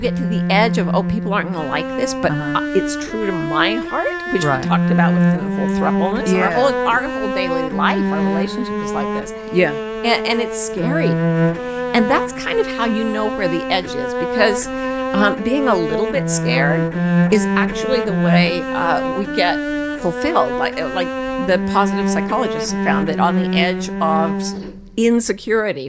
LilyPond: \new Staff \with { instrumentName = "cello" } { \time 4/4 \tempo 4 = 78 f2 c'4 d'4 | e'4 f'4 f4 g4 | a8 b8 c'4 g4 gis4 | a2 e4 b4 |
c'2 b4 c'4 | a4 e4 f8 g8 a8 f8 | c'4 d'4 b4 c'4 | g4 a8 g8 fis4 g4 | }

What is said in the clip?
get to the edge of, oh, people aren't going to like this, but uh, it's true to my heart, which Right. we talked about with the whole thrupleness. Our whole, our whole daily life, our relationship is like this yeah. and, and it's scary. And that's kind of how you know where the edge is because Um, being a little bit scared is actually the way uh, we get fulfilled. Like like the positive psychologists have found that on the edge of insecurity,